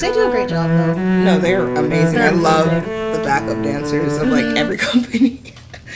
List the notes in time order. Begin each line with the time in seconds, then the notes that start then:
0.02 B3
0.49 E3
0.96 F#3
1.43 B2
1.90 E3
2.15 F#3
2.38 G#3
2.60 E3
2.83 A3
3.32 A2
3.76 D3
4.24 D4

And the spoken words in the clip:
They do a great job, though. No, they're amazing. They're I love amazing. Mm-hmm. the backup dancers of like every company.